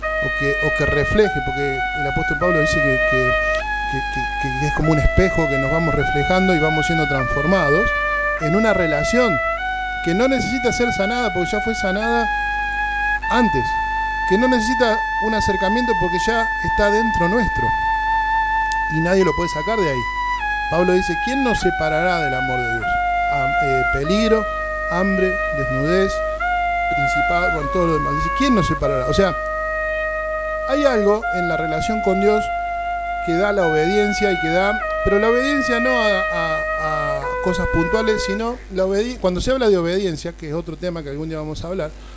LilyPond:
\new Staff \with { instrumentName = "trumpet" } { \time 4/4 \tempo 4 = 50 dis''4 fis''4 dis''4 gis''4 | e''4 fis''4 d''4 e''4 | fis''2 gis''4 a''4~ | a''1 |
b''4 gis''4 fis''4 f''4 | dis''2 f''4 cis''4 | dis''2 f''2 | fis''4 dis''2 b'4 | }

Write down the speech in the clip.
o que, refleje, porque el apóstol Pablo dice que, que es como un espejo que nos vamos reflejando y vamos siendo transformados en una relación que no necesita ser sanada porque ya fue sanada antes, que no necesita un acercamiento porque ya está dentro nuestro y nadie lo puede sacar de ahí. Pablo dice, ¿quién nos separará del amor de Dios? Eh, peligro, hambre, desnudez, principado, bueno, todo lo demás. Dice, ¿quién nos separará? O sea, hay algo en la relación con Dios que da la obediencia y que da, pero la obediencia no a, a, a cosas puntuales, sino la cuando se habla de obediencia, que es otro tema que algún día vamos a hablar,